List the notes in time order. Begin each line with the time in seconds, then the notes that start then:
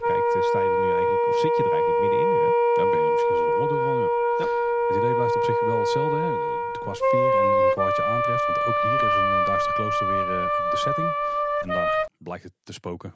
0.00 A#4
6.99 C5
7.76 D5
11.67 D#5